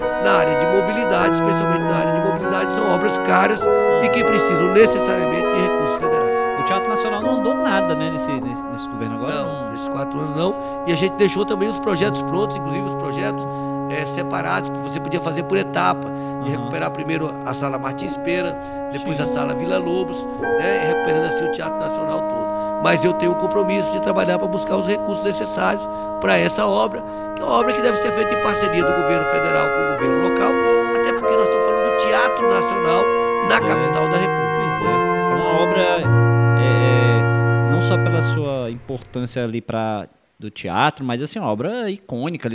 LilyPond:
<<
  \new Staff \with { instrumentName = "trumpet" } { \time 4/4 \tempo 4 = 50 fis''4 gis''4 fis''4 e''4 | dis''4 cis''4 dis''4 f''4~ | f''1~ | f''1~ |
f''4 g''4 gis''2~ | gis''2. dis''4 | f''4 cis''4 dis''4 cis''4 | c''2 ais'2 | }
  \new Staff \with { instrumentName = "horn" } { \time 4/4 b'2~ b'8 ais'8 gis'4 | fis'8 gis'8 ais'4 gis'2~ | gis'1~ | gis'1~ |
gis'4 ais'4 c''2~ | c''1 | cis''4 f'4 c''4 ais'4~ | ais'4 a'4 f'2 | }
  \new Staff \with { instrumentName = "trombone" } { \time 4/4 dis'4 e'8 dis'8 cis'4 b8 cis'8 | dis'8 e'8 fis'4 dis'4 cis'4~ | cis'1~ | cis'1~ |
cis'2 dis'2~ | dis'2. gis'4~ | gis'4 ais'4 f'2 | fis'4 f'8 dis'8 cis'2 | }
  \new Staff \with { instrumentName = "tuba" } { \time 4/4 b4 e4 fis4 gis8 ais8 | b4 ais4 c'4 cis'4~ | cis'2 cis2~ | cis2. cis'4 |
b4 ais4 gis2~ | gis1 | cis'4 c'8 ais8 a4 ais4 | dis4 f4 ais,2 | }
>>